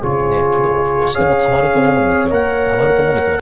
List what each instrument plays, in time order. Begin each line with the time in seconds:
0.00 tuba C#3, trombone F4, horn G#4, trumpet C#5
1.12 tuba C#4, trombone G#4, horn C#5, trumpet F5
1.73 tuba C4
2.29 tuba A#3, trombone A#4, trumpet F#5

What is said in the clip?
ね、どうしても溜まると思うんですよ。溜まると思うんですよ。